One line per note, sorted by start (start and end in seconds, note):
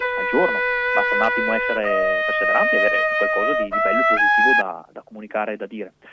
0.00 1.83 B4
1.83 3.68 D#5
3.71 4.17 E5
4.17 4.62 G#5